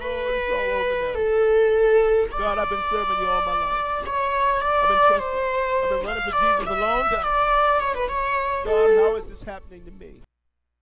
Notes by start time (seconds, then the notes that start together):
0.00 B4
1.15 A4
2.31 D5
4.05 C#5
4.61 D5
5.18 C5
6.07 F5
6.32 D5
6.66 E5
7.23 D5
7.80 C#5
7.94 B4
8.08 C#5
8.65 A4